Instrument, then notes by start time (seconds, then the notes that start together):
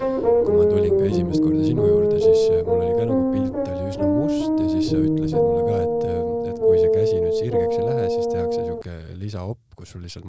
tuba
0.00 C4
0.22 A#3
0.46 G#3
0.87 G3
1.10 F3
1.29 D#3
1.76 G#3
2.20 A3
2.67 A#3
3.08 C4
3.53 C#4
3.98 D4
4.40 D#4
4.87 D#3
5.32 A#3
6.60 A3
7.51 A#3